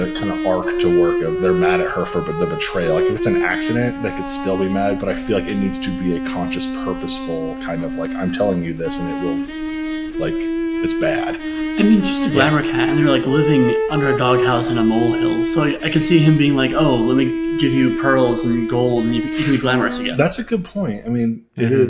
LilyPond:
\new Staff \with { instrumentName = "viola" } { \time 4/4 \tempo 4 = 95 dis'4 f'4 fis'4 gis'4~ | gis'8 fis'8 f'8 dis'8 cis'2 | c'1~ | c'2 cis'4 dis'4 |
e'2 dis'4 cis'8 dis'8 | e'4 a'4 gis'8 fis'8 e'4~ | e'4 dis'4 e'2~ | e'2 dis'4 b4 | }